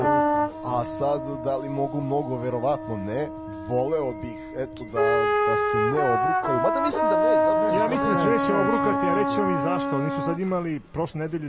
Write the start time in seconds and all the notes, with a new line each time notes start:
0.00 D4
0.49 D#4
4.95 G#4
5.95 F#4
6.43 E4
6.94 D#4
7.92 C#4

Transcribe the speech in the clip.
Apsolutno, apsolutno. a sad da li mogu mnogo, verovatno ne, voleo bih eto da, da se ne obrukaju, mada mislim da ne, zapravo Ja mislim da se neće, neće neće, obrukati, a reći ću vam i zašto. Oni su sad imali prošle nedelje